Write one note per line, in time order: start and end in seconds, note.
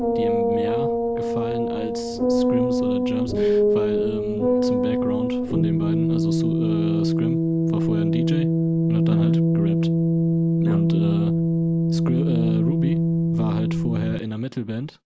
0.00 2.18 A#3
2.19 3.28 B3
3.31 4.39 G#3
4.39 5.48 B3
5.51 14.19 E3